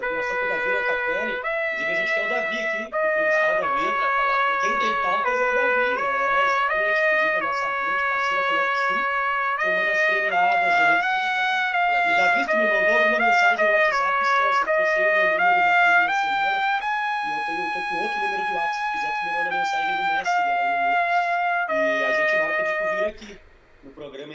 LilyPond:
\new Staff \with { instrumentName = "trumpet" } { \time 4/4 \tempo 4 = 83 b'2 e''2 | dis''4 cis''2~ cis''16 b'8.~ | b'16 cis''4 dis''4 cis''4.~ cis''16~ | cis''4~ cis''16 dis''4 f''4 fis''8.~ |
fis''16 f''4 dis''4 f''8 dis''8 cis''8.~ | cis''16 dis''4 f''4 g''4 gis''8.~ | gis''2. g''4 | f''2 dis''2 | }